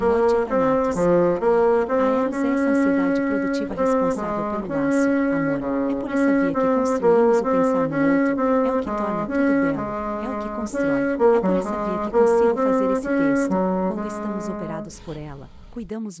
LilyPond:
\new Staff \with { instrumentName = "bassoon" } { \time 4/4 \tempo 4 = 129 ais4 c'4 f4 ais4 | c'4 cis'2. | c'4 gis4 cis'2 | cis4 cis'4 c'4 ais4 |
c'4 cis'4 c'4 gis4 | cis'4 gis2 cis'4 | ais8 fis8 gis4 ais4 c'4 | cis'4 fis4 gis2 | }